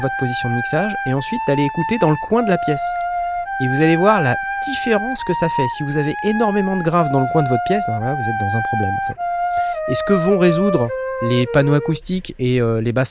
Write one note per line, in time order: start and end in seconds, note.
0.00 1.14 G5
1.15 2.29 A5
2.32 3.45 F5
3.45 5.16 G5
5.17 5.73 A#5
5.73 6.87 G#5
6.89 7.99 F5
7.99 9.13 G5
9.17 9.74 F5
9.74 10.30 D#5
10.30 10.87 D5
10.88 11.44 C5
11.44 12.01 A#4